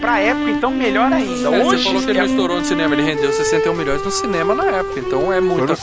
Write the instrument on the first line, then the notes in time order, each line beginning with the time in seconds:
viola
0.00 D4
0.62 C4
1.25 B3
1.86 C4
2.50 D4
3.13 A4
3.74 G4
5.01 F#4